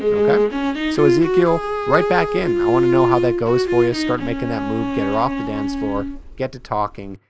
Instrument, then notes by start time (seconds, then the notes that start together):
viola
0.00 G#3
0.51 C#4
0.75 D#4
0.96 F4
1.22 F#4
1.45 G#4
2.43 F4
3.46 F#4
3.67 F4
3.92 D#4
4.19 C#4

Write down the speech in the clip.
Okay. So Ezekiel, right back in. I want to know how that goes for you. Start making that move. Get her off the dance floor. Get to talking.